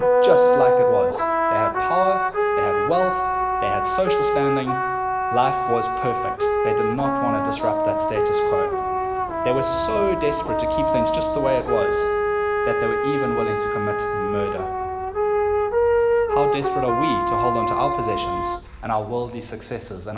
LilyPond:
\new Staff \with { instrumentName = "trombone" } { \time 4/4 \tempo 4 = 103 b2 e'4 fis'4 | gis'4 fis'2 gis'4 | fis'2. gis'4 | cis'4 dis'4 gis'4 fis'4 |
e'2 dis'2 | gis'1~ | gis'4 fis'4 gis'4 ais'4 | gis'8 fis'8 f'2. | }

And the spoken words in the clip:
just like it was. They had power, they had wealth, they had social standing. Life was perfect. They did not want to disrupt that status quo. They were so desperate to keep things just the way it was that they were even willing to commit murder. How desperate are we to hold on to our possessions and our worldly successes and